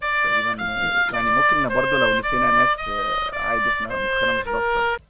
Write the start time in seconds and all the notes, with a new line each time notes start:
0.01 D5
0.58 F5
1.12 D5
1.68 C5
2.22 D5
2.77 D#5
3.32 D5
3.89 C5
4.45 A#4